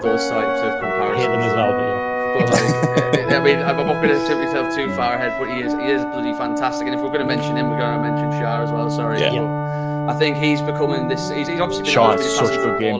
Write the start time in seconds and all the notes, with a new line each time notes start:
0.00 A#3 C#4 C#5 F#5
0.80 F#3 F#4 A#4 E5
1.03 F#5
1.22 E5
1.62 B3 B4 D#5
2.42 B2
3.21 E3 E4 G#5
4.01 E4
4.82 C#4 A4 E5
5.61 D4 F#5
7.23 D3
10.83 E3
11.20 F#3
11.64 G3
12.00 A3 C#4 E5
12.42 G4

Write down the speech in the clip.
those types of I comparisons. hate them as well, but yeah, But like, I mean, I'm not going to tip myself too Hmm. far ahead, but he is he is bloody fantastic. And if we're going to mention him, we're going to mention Schär as well. Sorry, Yeah. but I think he's becoming this. He's, he's obviously been Schär always had been a such passing a good game